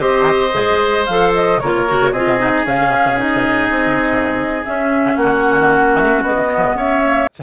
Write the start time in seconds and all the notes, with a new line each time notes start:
0.00 C4 G4 C5 D#5
0.52 G#3 G#4
1.05 F3 A4 F5
1.34 D#5
1.59 A#3 F4 A#4 C#5
1.87 F#4
2.12 C4 F4 G#4 D#5
2.38 D#4
2.63 C#4 F5
3.17 D#4 D#5
3.70 C4
4.65 C#4 E5
5.16 A#3 F#4 F#5
5.96 E5
6.21 B3 D#5
6.49 B3
6.74 C#4 C#5 E5
7.04 A#3